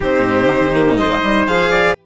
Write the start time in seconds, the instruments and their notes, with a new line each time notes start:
0.00 bassoon C4, cello D#4, trumpet G4, violin C5
0.73 bassoon A#3
0.96 bassoon G#3, trumpet C5, violin D#5
1.22 bassoon G3
1.47 bassoon F3, cello G#4, violin F5
1.70 trumpet D5